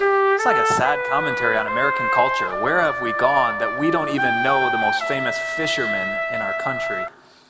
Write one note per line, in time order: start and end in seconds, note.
0.00 0.38 G4
0.38 0.80 A4
0.84 1.66 B4
1.66 2.49 C5
2.50 4.17 D5
4.17 5.00 G5
5.00 7.08 E5